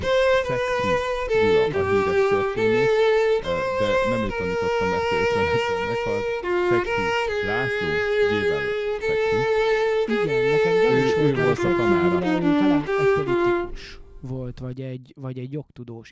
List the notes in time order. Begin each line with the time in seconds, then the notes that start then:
0.02 C5
0.43 B4
1.28 A4
1.72 G4
2.55 A4
3.43 C5
4.28 A#4
6.42 F4
6.85 A#4
7.28 G#4
9.01 A4
10.08 G#4
10.27 A4
11.35 G4
11.57 F4
12.23 D#4
12.41 D4
12.86 G4
13.26 F4